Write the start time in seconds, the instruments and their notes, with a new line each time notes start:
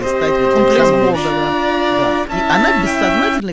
0.00 cello C4, horn G4, violin C5, oboe D#5
1.12 cello D4, horn F4, violin D5, oboe A#5
2.27 cello C#4, horn E4, violin E5, oboe A5
2.85 oboe G5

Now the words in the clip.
и стать вот тем Комплекс самым Бога, мужчиной. да. Да, и она бессознательно